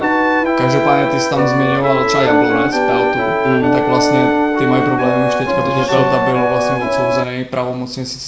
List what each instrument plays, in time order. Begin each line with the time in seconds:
0.00 tuba D#4, trombone F#4, horn B4, trumpet A5
0.41 tuba E4, trombone E4, trumpet G5
1.35 tuba B3, trombone F#4, trumpet D5
1.80 tuba C#4, trombone E4, horn A4, trumpet E5
2.23 trombone D4, tuba D4, trumpet F#5
2.49 trombone C#4
2.70 tuba B3, trombone D4, horn G4, trumpet G5
3.14 tuba C#4, trombone E4, horn A4
3.60 trombone D4, tuba D4, trumpet F#5
4.55 trombone F#4
4.98 tuba B3, horn D5, trumpet G#5
5.44 tuba C#4, trombone F4, horn C#5
5.88 tuba F#3, trombone F#4, trumpet A5
6.34 tuba B3, horn D5, trumpet G#5
6.80 tuba C#4, trombone E4, horn C#5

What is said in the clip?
Každopádně ty jsi tam zmiňoval třeba Jablonec, Peltu, Mm. tak vlastně ty mají problémy už teďka, Teď protože Pelta byl vlastně odsouzený, pravomocně sice